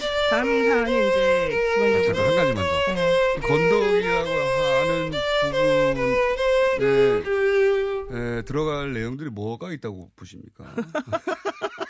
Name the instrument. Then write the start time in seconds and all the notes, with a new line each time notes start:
violin
0.00 D5
0.42 A#4
0.85 C5
1.49 A#4
2.12 C5
2.56 C#5
2.95 C5
3.41 A#4
3.81 G#4
4.02 A#4
4.25 C5
5.12 D5
5.52 C5
5.95 B4
6.36 C5
6.79 G#4
7.24 G4